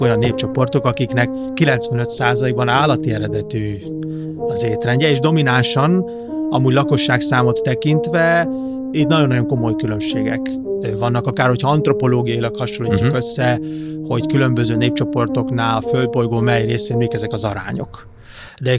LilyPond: \new Staff \with { instrumentName = "tuba" } { \time 4/4 \tempo 4 = 110 ais8 c'8 cis'4 c'4 ais4 | gis4 dis4 gis4 dis4 | ais2.~ ais8 dis'8~ | dis'8 d'4 a4 ais4 c'8~ |
c'8 d'4 dis'4 c'4 g8~ | g4. gis2 ais8~ | ais8 dis4. dis'4 d'4 | c'4 ais4 gis4 ais4 | }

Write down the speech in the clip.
olyan népcsoportok, akiknek 95%-ban állati eredetű az étrendje, és dominánsan, amúgy lakosság számot tekintve, itt nagyon-nagyon komoly különbségek vannak, akár hogyha antropológiailag hasonlítjuk uh-huh. össze, hogy különböző népcsoportoknál a földbolygó mely részén mik ezek az arányok. De